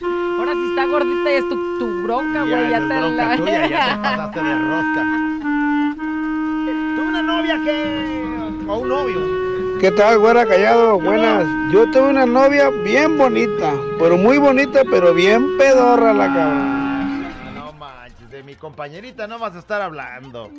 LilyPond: \new Staff \with { instrumentName = "clarinet" } { \time 4/4 \tempo 4 = 111 f'1 | dis'2. gis4 | dis'2 d'4 dis'4~ | dis'1~ |
dis'16 fis'2 gis'4 a'8.~ | a'16 dis'2. gis'8.~ | gis'2.~ gis'8 fis'8~ | fis'4 cis'2. | }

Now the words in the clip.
Ahora si está gordita ya es tu, tu bronca, Ya, güey. Ya, es te bronca la... tuya, ya te pasaste de rosca. Tuve una novia que... O un novio. ¿Qué tal, güera callado? Buenas. Yo tuve una novia bien bonita, pero muy bonita, pero bien pedorra la cabrón. Ah, no manches, de mi compañerita no vas a estar hablando.